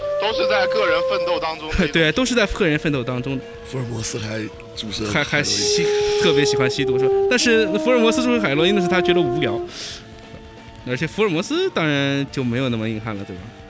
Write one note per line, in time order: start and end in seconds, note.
0.00 0.29 D5
0.30 1.47 C5
1.47 5.57 A#4
5.57 6.74 G#4
6.76 7.35 G4
7.39 8.53 D#4
8.53 9.71 F4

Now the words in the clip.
都是在个人奋斗当中。对，都是在个人奋斗当中。福尔摩斯还注射 还还吸特别喜欢吸毒是吧？但是福尔摩斯注射海洛因那是他觉得无聊，而且福尔摩斯当然就没有那么硬汉了，对吧？